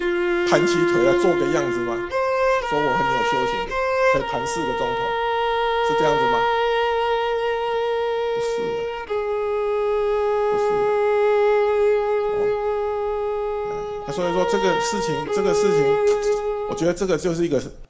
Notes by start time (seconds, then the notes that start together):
0.00 F4
2.10 C5
2.62 A#4
3.70 C5
4.20 A#4
9.07 G#4
14.21 A#4
15.27 G#4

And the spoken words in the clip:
盘起腿来做个样子吗？说我很有修行，可以盘四个钟头，是这样子吗？不是的，不是的，哦，哎，所以说这个事情，这个事情，我觉得这个就是一个